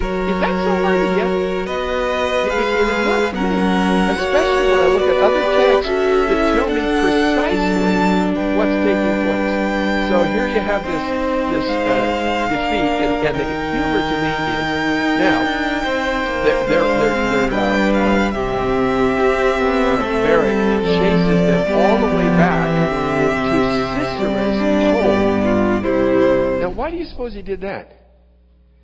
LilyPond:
<<
  \new Staff \with { instrumentName = "violin" } { \time 4/4 \tempo 4 = 72 cis''2 dis''4 f''4 | fis''2 d''4 e''4 | fis''4 a''4 g''2~ | g''2 f''2 |
g''1 | f''4 g''8 f''8 e''2~ | e''4 d''2 e''4~ | e''4 d''2 c''4 | }
  \new Staff \with { instrumentName = "violin" } { \time 4/4 ais'2 b'2 | ais'4 cis''4 b'4 a'4~ | a'2 b'2~ | b'4 c''2 ais'4~ |
ais'2. c''4~ | c''4 b'4 g'2 | a'2 g'2~ | g'4. d'8 g'8 f'8 e'4 | }
  \new Staff \with { instrumentName = "viola" } { \time 4/4 fis'2. gis'4 | cis'4 fis'4. g'8 fis'8 e'8 | d'1~ | d'4 dis'2 d'4 |
dis'1 | d'8 c'8 d'4 c'2~ | c'2 b4 c'4~ | c'2 b4 g4 | }
  \new Staff \with { instrumentName = "cello" } { \time 4/4 fis2 b4 gis4 | fis4 ais4 b4 cis'4 | d'4 fis4 g2~ | g4 c'4 gis4 ais4 |
dis2 dis'8 d'8 c'8 ais8 | gis4 g4 c4 c'8 b8 | a8 g8 f4 g8 f8 e8 d8 | c4 g4 g,4 c4 | }
>>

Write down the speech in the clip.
Is that so hard to get? it, it, it is not for me, especially when I look at other texts that tell me precisely what's taking place. So here you have this, this uh, defeat, and, and the humor to me is now, their, their, their, uh, uh, um, uh, Barak chases them all the way back to Sisera's home. Now, why do you suppose he did that?